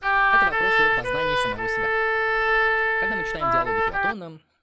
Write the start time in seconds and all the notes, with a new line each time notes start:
0.01 G4
0.51 A4
1.03 B4
1.57 A4
3.39 E4
3.64 A4
3.92 G4